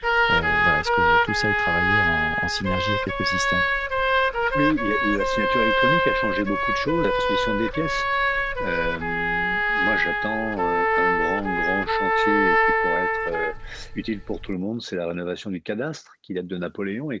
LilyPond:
\new Staff \with { instrumentName = "oboe" } { \time 4/4 \tempo 4 = 142 ais'4 gis'4 ais'4 gis'4~ | gis'2~ gis'16 c''4 cis''8.~ | cis''4~ cis''16 c''4 ais'8 c''8 cis''8.~ | cis''16 c''2. cis''8.~ |
cis''16 b'2 cis''4.~ cis''16~ | cis''16 b'4 gis'2~ gis'8.~ | gis'4 a'2 gis'4 | a'2.~ a'8 gis'8 | }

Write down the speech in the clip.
Heu, voilà, est-ce que tout ça est travaillé en synergie avec l'écosystème? Oui, la signature électronique a changé beaucoup de choses, la transmission des pièces. Hem, moi, j'attends un un grand, grand chantier qui pourrait être, heu, utile pour tout le monde, c'est la rénovation du cadastre qui date de Napoléon et